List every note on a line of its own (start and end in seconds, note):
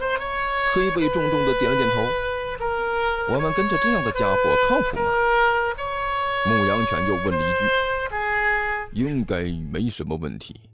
0.00 0.19 C5
0.19 0.98 C#5
1.00 2.58 B4
2.59 3.38 A#4
3.38 4.14 C#5
4.14 4.93 B4
4.95 5.74 A#4
5.77 7.30 C#5
7.30 8.09 C5
8.11 8.90 G#4